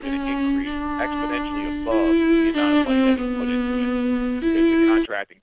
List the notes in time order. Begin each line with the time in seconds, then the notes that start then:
0.02 C#4
0.64 D4
1.91 E4
2.53 D4
2.84 C4
3.17 B3
4.42 E4